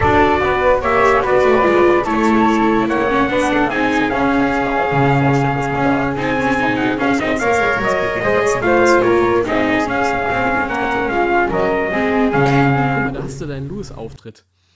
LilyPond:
<<
  \new Staff \with { instrumentName = "trumpet" } { \time 4/4 \tempo 4 = 146 d''2 e''4 d''4~ | d''4 cis''2 fis''4~ | fis''4 gis''4 f''2~ | f''2. gis''4~ |
gis''8 fis''8 f''8 dis''8 f''4 dis''4~ | dis''4 f''4 cis''4 dis''4 | f''2 fis''4 f''4 | dis''2 f''2 | }
  \new Staff \with { instrumentName = "flute" } { \time 4/4 a'4 b'4 cis''4 b'4~ | b'4 a'2 cis''4 | b'8 a'8 gis'2.~ | gis'1~ |
gis'2 cis''2 | c''8 cis''8 c''4 ais'4 gis'4~ | gis'2 ais'4 f'4 | ais'4 gis'2. | }
  \new Staff \with { instrumentName = "viola" } { \time 4/4 fis'2 g'4 fis'4 | f'4 e'2~ e'8 cis'8 | d'4 dis'4 cis'2~ | cis'2. dis'8 cis'8 |
dis'4 cis'8 dis'8 ais'2 | gis'4 f'2 dis'4 | cis'1~ | cis'4 c'4 cis'4 c'4 | }
  \new Staff \with { instrumentName = "double bass" } { \time 4/4 d'4 b4 ais4 b8 a8 | gis4 a2 ais4 | b4 c'4 cis'2 | cis2 cis'4 c'4~ |
c'4 cis'8 c'8 ais8 gis8 fis4 | gis4 a4 ais4 c'4 | cis'4 c'4 ais4 gis4 | fis4 gis4 cis2 | }
>>